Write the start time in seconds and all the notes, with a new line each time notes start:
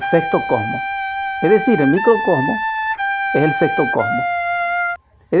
0.00 G5
1.95 A5
2.97 G5
3.99 F5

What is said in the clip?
sexto cosmo. Es decir, el microcosmo es el sexto cosmo. Es